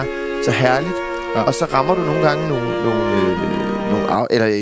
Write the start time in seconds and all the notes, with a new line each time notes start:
0.00 C#4 F4 G#4 C#5
0.83 A#3 A#4
1.66 A3 F#4 C5 D#5
2.49 A#3 F4 A#4 D5
2.89 G#3
3.34 G3 A#3 D#5